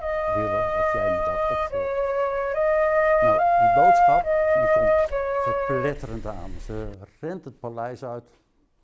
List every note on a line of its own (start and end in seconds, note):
0.00 1.69 D#5
1.70 2.54 C#5
2.54 3.38 D#5
3.38 4.23 F5
4.23 5.07 D#5
5.10 5.94 C#5